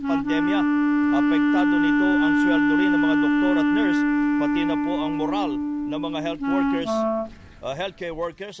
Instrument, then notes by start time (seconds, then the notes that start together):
clarinet
0.00 C#4
0.22 D4
6.38 C#4
6.83 A3